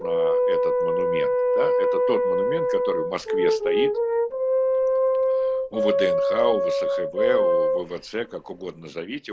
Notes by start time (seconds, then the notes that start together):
0.00 B4
3.25 A4
3.59 G#4
3.94 A#4
4.30 C5
5.72 C#5
7.14 C5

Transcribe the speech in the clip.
на этот монумент. Да? Это тот монумент, который в Москве стоит, у ВДНХ, у ВСХВ, у ВВЦ, как угодно назовите,